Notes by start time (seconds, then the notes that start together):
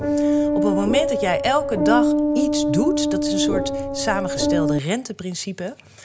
0.00 D4
0.89 C#4
1.76 D4
3.51 C#4
4.39 D4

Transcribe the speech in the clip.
Op het moment dat jij elke dag iets doet, dat is een soort samengestelde renteprincipe,